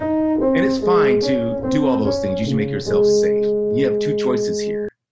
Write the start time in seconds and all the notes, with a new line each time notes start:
0.00 D#4
0.40 C4
0.81 G#3
1.21 C#4
1.63 C4
2.04 C#4
2.45 C#3
2.86 G#3